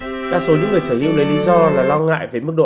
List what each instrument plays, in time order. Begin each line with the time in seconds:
0.00 viola C4, cello C4, violin G4 E5
0.49 viola B3
1.00 cello F#3, viola A3, violin A4 D5
1.48 violin C5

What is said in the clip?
Đa số những người sở hữu lấy lý do là lo ngại về mức độ